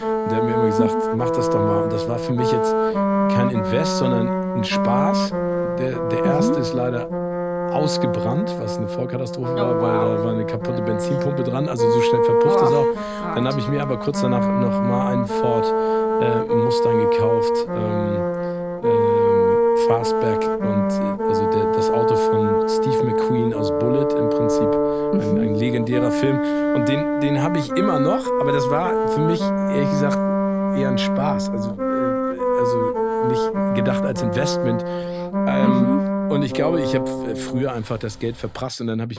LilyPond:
\new Staff \with { instrumentName = "bassoon" } { \time 4/4 \tempo 4 = 51 a4 e4 a8 g8 fis4 | g8 f8 e4 f2 | e4 f4 ais4 gis4 | g4 a4 ais4 f4 |
ais4 a8 g8 a2 | d2 d'4. c'8 | b8 a8 g2 c'8 b8 | a8 g8 f4 g4 c4 | }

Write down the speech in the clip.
Und der hat mir immer gesagt, mhm. mach das doch mal. Und das war für mich jetzt kein Invest, sondern ein Spaß. Der, der mhm. erste ist leider ausgebrannt, was eine Vollkatastrophe oh, war, wow. weil da war eine kaputte Benzinpumpe dran. Also so schnell verpufft oh, es auch. Dann habe ich mir aber kurz danach noch mal einen Ford äh, Mustang gekauft. Ähm, ähm, Fastback und äh, also der, das Auto von Steve McQueen aus Bullet im Prinzip ein, mhm. ein legendärer Film und den den habe ich immer noch, aber das war für mich ehrlich gesagt eher ein Spaß, also äh, also nicht gedacht als Investment. Ähm, mhm. Und ich glaube, ich habe äh, früher einfach das Geld verprasst und dann habe ich